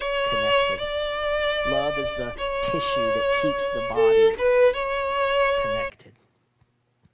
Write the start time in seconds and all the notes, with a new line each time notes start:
0.00 C#5
0.78 D5
2.37 C#5
3.94 A4
4.38 B4
4.73 C#5